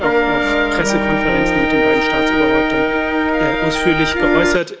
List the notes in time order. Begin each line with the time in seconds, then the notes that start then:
0.00 A#3 D4 A#4 F5
0.43 G#3
0.82 G3 D#4 G5
1.25 F3
1.65 D#3
2.91 D#4
3.33 F5
3.73 G5
4.14 D4 F4 F5